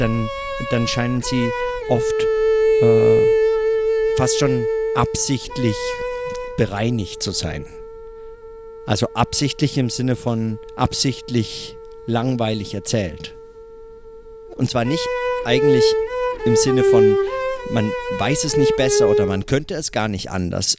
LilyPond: \new Staff \with { instrumentName = "viola" } { \time 4/4 \tempo 4 = 99 cis''2 b'4 a'4~ | a'1~ | a'4 b'2 a'4~ | a'1~ |
a'1~ | a'1~ | a'8 b'4 a'4 b'8 a'8 g'8~ | g'8 c''8 b'4. a'8 gis'4 | }